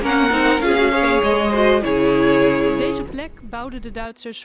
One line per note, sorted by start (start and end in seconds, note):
0.00 0.30 A#3
0.00 0.30 C#4
0.00 0.64 A#4
0.00 0.60 F#5
0.30 0.60 C4
0.30 0.60 D#4
0.60 1.20 C#4
0.60 0.76 F4
0.60 0.92 G#4
0.60 1.21 F5
0.77 0.91 F#4
0.91 1.52 G#4
0.91 1.50 C#5
1.22 1.83 G#3
1.22 1.83 D#5
1.50 1.82 F#4
1.50 1.80 C5
1.82 3.05 C#3
1.82 3.03 E4
1.82 3.05 G#4
1.82 3.04 C#5